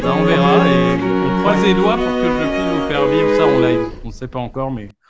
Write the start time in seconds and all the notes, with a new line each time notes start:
0.00 F3 C#4 G#4 C#5
0.98 F#3 F#4 A#4
1.94 B3 D#5
2.42 C#4
2.48 A#3
2.93 G#3 D#4 G#4 B4
3.42 E4